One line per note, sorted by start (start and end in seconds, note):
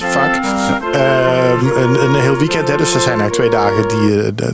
0.00 0.39 F3
0.00 0.82 C4
0.00 0.41 A4
0.00 0.80 F5
0.42 0.80 G3
0.42 0.80 A#4
0.80 1.21 A3
0.80 4.11 F4
0.80 1.62 C5
0.80 1.21 C5
1.24 1.63 F3
1.24 1.64 A4
1.62 2.45 A#3
1.62 2.46 A#4
1.62 2.44 C#5
2.47 3.29 F3
2.47 3.29 A4
2.47 3.27 C5
3.27 4.11 A#3
3.27 4.11 A#4
3.27 4.09 C#5